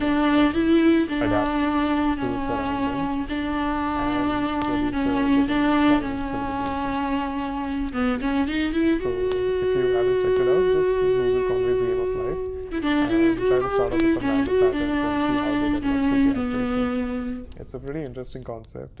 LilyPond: \new Staff \with { instrumentName = "viola" } { \time 4/4 \tempo 4 = 110 d'4 e'4 d'2 | cis'2 d'2~ | d'4 cis'4 d'4 cis'4~ | cis'2~ cis'8 b8 cis'8 dis'8 |
e'8 fis'2.~ fis'8~ | fis'2.~ fis'16 e'16 d'8 | e'8 fis'8 g'8 e'8 cis'8 fis'8 d'4~ | d'4 cis'4 b2 | }